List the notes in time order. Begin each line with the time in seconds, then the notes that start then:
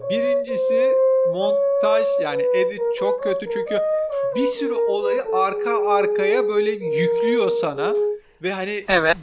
0.00 C#5
0.47 C5
1.37 C#5
2.28 B4
2.76 A#4
2.96 B4
3.18 C#5
3.45 A#4
3.66 D#5
4.10 C#5
4.32 B4
4.55 A#4
4.99 B4
5.25 A4
5.48 G#4
6.80 A#4
7.73 G#4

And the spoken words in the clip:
Birincisi montaj yani edit çok kötü çünkü bir sürü olayı arka arkaya böyle yüklüyor sana ve hani Evet.